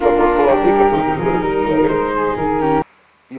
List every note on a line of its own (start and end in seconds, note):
0.00 0.48 A#3
0.00 0.93 D4
0.00 0.47 F4
0.00 1.87 A#4
0.47 0.93 G3
0.47 1.18 G4
0.93 1.16 D#3
0.93 2.58 D#4
1.18 1.42 F3
1.18 1.41 G#4
1.41 1.65 G3
1.41 2.12 A#4
1.66 1.87 D#3
1.87 2.35 G#3
1.87 2.35 C5
2.15 2.61 G#4
2.36 2.82 D#3
2.36 2.82 A#4
2.60 2.82 C#4
2.60 2.82 G4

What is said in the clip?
собой плоды, которые были в Израиль, и